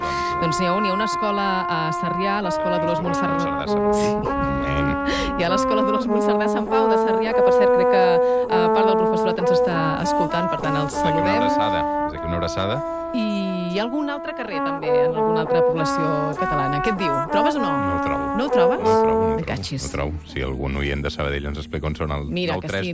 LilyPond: \new Staff \with { instrumentName = "trombone" } { \time 4/4 \tempo 4 = 99 f'1 | dis'4 cis'4 gis4 cis'4~ | cis'4 c'4 gis4 a4 | b2 a4. b8 |
cis'8 d'8 e'8 cis'8 d'2 | e'1 | cis'8 b8 a8 b8 cis'4 fis'4 | e'8 d'8 cis'4. b8 a4 | }